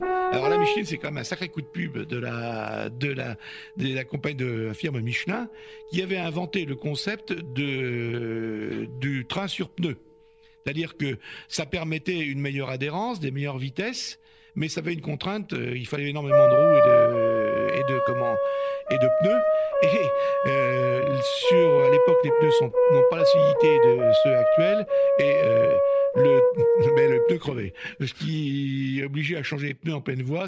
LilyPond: \new Staff \with { instrumentName = "horn" } { \time 4/4 \tempo 4 = 70 fis'8 gis'8 a'2.~ | a'1~ | a'1~ | a'1~ |
a'2. d''4 | cis''2 dis''4 cis''4~ | cis''4 b'4 ais'8 b'8 cis''8 ais'8 | dis''4 cis''4. b'8 ais'4 | }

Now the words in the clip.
Alors la Michelin, c'est quand même un sacré coup de pub de la de la de la compagnie de la firme Michelin qui avait inventé le concept de du train sur pneu. C'est-à-dire que ça permettait une meilleure adhérence, des meilleures vitesses, mais ça avait une contrainte. Euh, il fallait énormément de roues et de et de comment et de pneus. Et euh, sur à l'époque, les pneus sont n'ont pas la solidité de ceux actuels et euh, le ben, le pneu crevé, ce qui obligé à changer les pneus en pleine voie,